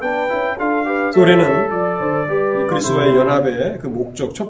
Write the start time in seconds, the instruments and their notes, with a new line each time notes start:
0.00 tuba B3, trombone D4, horn B4, trumpet G5
0.28 tuba C#4, trombone E4
0.58 tuba D4, trombone F4, horn A4, trumpet F5
0.84 trombone G4, horn B4
1.13 tuba A3, trombone A4, horn C#5, trumpet E5
1.44 tuba G3
1.70 tuba F3, trumpet D5, horn D5
1.99 tuba D3, horn C5
2.27 tuba G3, trombone G4, horn B4
2.69 trombone F4
2.82 tuba C3, trombone E4, horn G4, trumpet C5